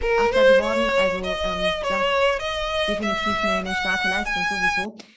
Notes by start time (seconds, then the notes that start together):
0.01 A#4
0.31 C5
0.61 C#5
1.23 D#5
1.83 C#5
2.39 D#5
3.02 E5
3.65 F#5
4.25 G#5